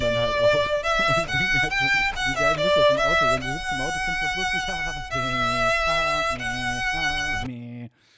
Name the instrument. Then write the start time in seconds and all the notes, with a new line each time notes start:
violin
0.00 D5
0.83 E5
1.27 F#5
1.70 G5
2.15 F#5
2.35 E5
2.57 D5
2.97 E5
3.41 F#5
5.10 E5
6.38 F#5